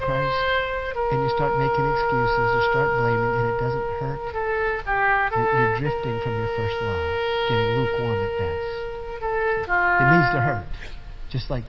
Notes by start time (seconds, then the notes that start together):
0.00 C5
0.95 A#4
4.33 A4
4.86 G4
5.30 A4
5.84 A#4
9.20 A4
9.67 F4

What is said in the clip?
Christ, and you start making excuses or start blaming, and it doesn't hurt, you're drifting from your first love. You're getting lukewarm at best. See? It needs to hurt. Just like